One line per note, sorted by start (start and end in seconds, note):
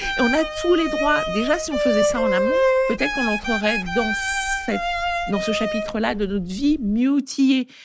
0.00 0.39 G5
0.39 1.68 D#5
1.71 2.14 D5
2.15 2.97 C5
2.97 3.40 G#5
3.44 3.62 G5
3.62 3.83 G#5
3.86 4.70 G5
4.70 5.32 F5
5.32 5.96 D#5